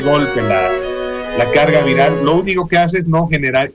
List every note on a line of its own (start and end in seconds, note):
0.00 0.82 A#3
0.00 1.22 F#4
0.00 1.22 C#5
0.00 0.39 F#5
0.39 0.79 E5
0.82 1.61 B3
0.82 1.63 D#5
1.22 1.44 G#4
1.22 2.43 B4
1.46 1.63 A4
1.61 2.43 E3
1.61 2.44 G#4
1.61 2.45 C#5